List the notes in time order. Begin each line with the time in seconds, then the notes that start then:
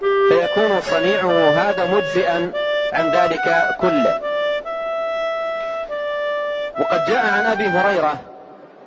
0.01 G4
0.41 D5
0.86 C#5
1.27 D5
1.65 C#5
2.52 D5
2.94 E5
3.35 F#5
3.79 E5
4.20 D5
4.63 E5
5.88 D5
6.73 E5
7.12 F#5
7.54 G5